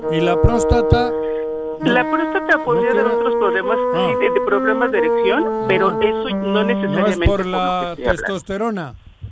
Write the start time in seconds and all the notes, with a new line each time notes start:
0.00 D#3
1.79 D#4
2.69 A#3
3.60 B3
4.48 C4
4.93 A#3
5.36 A3
6.28 G3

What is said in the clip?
Y la próstata. no- la próstata podría tiene- dar otros problemas, Ah. sí, de, de problemas de erección, pero eso no no necesariamente es por la testosterona.